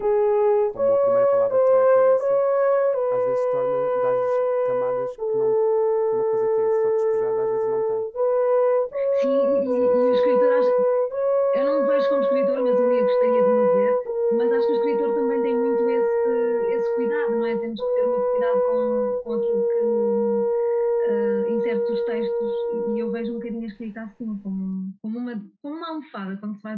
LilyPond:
\new Staff \with { instrumentName = "horn" } { \time 4/4 \tempo 4 = 81 gis'4 cis''4 c''4 cis''4 | b'2. a'4~ | a'2. b'4 | cis''4 b'2 cis''4~ |
cis''4 b'2 ais'4~ | ais'1 | b'2 ais'2~ | ais'1 | }